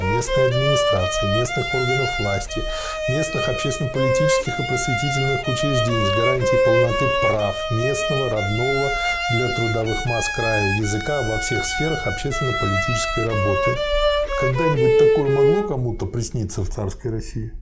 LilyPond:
\new Staff \with { instrumentName = "violin" } { \time 4/4 \tempo 4 = 122 ais'8 c''8 d''4 dis''4 f''4~ | f''4 dis''2. | c''4 f''2 dis''4 | cis''4 c''4 cis''4 dis''4~ |
dis''4 f''2. | fis''8 gis''4. fis''2~ | fis''4 e''2 cis''4 | d''4 cis''8 b'8 a'4 gis'4 | }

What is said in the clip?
местной администрации, местных органов власти, местных общественно-политических и просветительных учреждений с гарантией полноты прав местного, родного для трудовых масс края языка во всех сферах общественно-политической работы. Когда-нибудь такое могло кому-то присниться в царской России?